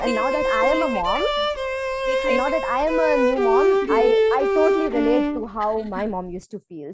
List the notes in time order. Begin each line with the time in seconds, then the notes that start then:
0.00 C5
1.04 D5
1.55 C5
2.86 B4
3.36 G4
3.87 A4
4.39 G4
4.92 D4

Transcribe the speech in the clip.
And now that i am a mom now that i am a new mom mm-hmm. i i totally relate to how my mom used to feel.